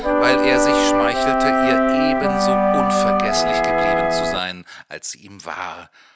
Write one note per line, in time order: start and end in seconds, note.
0.00 1.09 B3
0.00 1.10 D4
0.00 3.29 G4
0.00 1.12 D5
1.10 2.20 C4
1.10 2.22 E5
2.20 3.30 G3
2.20 4.38 B3
2.20 3.26 D5
3.26 4.38 G#4
3.26 4.35 E5
3.32 4.39 E3